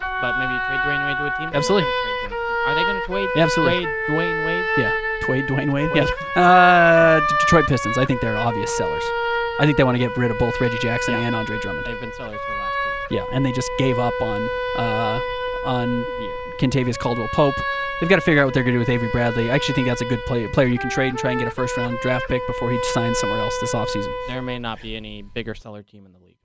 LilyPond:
\new Staff \with { instrumentName = "oboe" } { \time 4/4 \tempo 4 = 78 fis'2 b'4 ais'4 | b'4 a'2~ a'8 b'8 | cis''4 d''4 cis''8 b'8 ais'4~ | ais'4 b'2. |
cis''4 b'2.~ | b'2 cis''2 | b'2. g'8 a'8 | b'8 c''8 b'2. | }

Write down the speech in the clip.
But maybe you trade Dwyane Wade to a team. Absolutely. trade Dwyane. Are they going to trade? Yeah, absolutely. Trade Dwyane Wade. Yeah, D-Wade, Dwyane Wade. Wade. Yeah. Uh, Detroit Pistons. I think they're obvious sellers. I think they want to get rid of both Reggie Jackson Yeah. and Andre Drummond. They've been sellers for the last two years. Yeah, and they just gave up on uh on Year. Kentavious Caldwell Pope. They've got to figure out what they're going to do with Avery Bradley. I actually think that's a good play, player you can trade and try and get a first round draft pick before he signs somewhere else this offseason. There may not be any bigger seller team in the league.